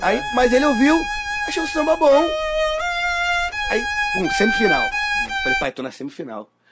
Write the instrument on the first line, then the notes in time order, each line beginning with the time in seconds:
violin
0.00 G#5
2.10 D#5
2.80 F5
3.52 G#5
4.24 G5
4.91 G#5
5.28 G5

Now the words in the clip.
Aí, vai. mas ele ouviu, achou o samba bom. Pum, semifinal. Hum. Falei, pai, tô na semifinal.